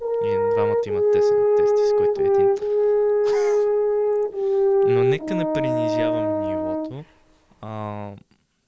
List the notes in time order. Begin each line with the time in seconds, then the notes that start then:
0.00 A#4
0.87 G#4
2.15 G4
2.58 G#4
4.32 G4
5.19 D#4